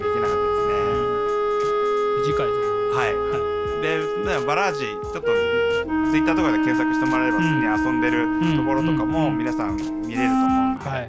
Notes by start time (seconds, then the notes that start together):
0.00 G#4
5.22 A#4
5.85 D#4
10.12 C4